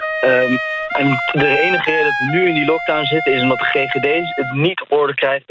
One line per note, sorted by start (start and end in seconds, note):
0.00 0.89 D#5
0.89 1.34 F5
1.36 1.82 G5
1.84 2.28 G#5
2.28 4.57 F5